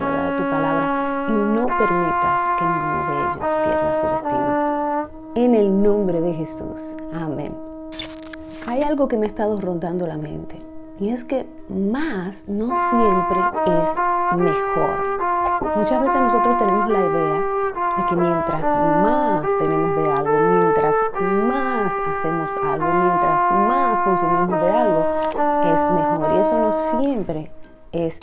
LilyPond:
\new Staff \with { instrumentName = "trombone" } { \time 4/4 \tempo 4 = 71 cis'2 f'2 | dis'4 d'4 dis'2~ | dis'1~ | dis'2. f'4 |
dis'8 f'8 g'4 f'8 dis'8 f'4 | g'4 f'8 e'8 d'4 g'4 | a'4 g'2 f'4~ | f'4 dis'4 d'4 dis'4 | }